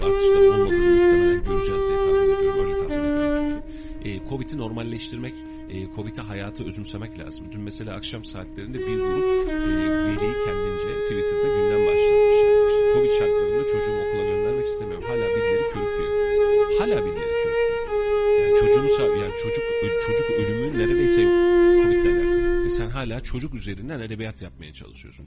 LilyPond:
\new Staff \with { instrumentName = "viola" } { \time 4/4 \tempo 4 = 84 g'4 f'4 g'2 | d'4 dis'2.~ | dis'1~ | dis'16 fis'4 dis'4 gis'4.~ gis'16~ |
gis'1~ | gis'4 ais'4 gis'2 | ais'4 gis'2 ais'4~ | ais'4 f'2. | }